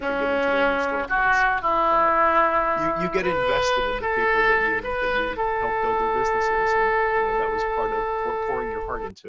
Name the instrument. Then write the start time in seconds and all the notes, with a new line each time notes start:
oboe
0.00 C#4
1.09 F#4
1.61 E4
3.22 B4
4.01 A4
4.83 B4
5.36 A4